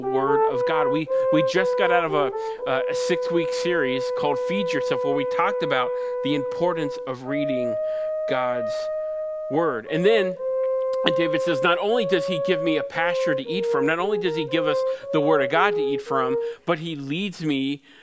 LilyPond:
\new Staff \with { instrumentName = "horn" } { \time 4/4 \tempo 4 = 116 g'8 a'8 b'4 c''4 b'4 | g'8 a'8 b'2.~ | b'1~ | b'2 dis''2~ |
dis''2. cis''4 | c''2. cis''4~ | cis''4 c''4 ais'4 gis'8 ais'8 | c''4 cis''4 gis'4 ais'4 | }